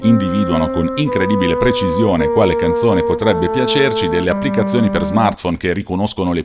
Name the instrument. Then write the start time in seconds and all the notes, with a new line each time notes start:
bassoon
0.00 C4
1.04 B3
2.17 A#3
3.19 A3
4.27 G3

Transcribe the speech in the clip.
individuano con incredibile precisione quale canzone potrebbe piacerci, delle applicazioni per smartphone che riconoscono le